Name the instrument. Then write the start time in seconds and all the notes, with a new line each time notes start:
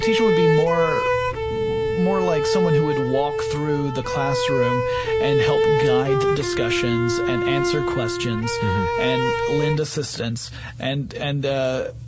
violin
0.00 A4
0.66 B4
1.34 A4
4.04 B4
5.05 A4
6.05 G4
6.41 F4
8.42 A#4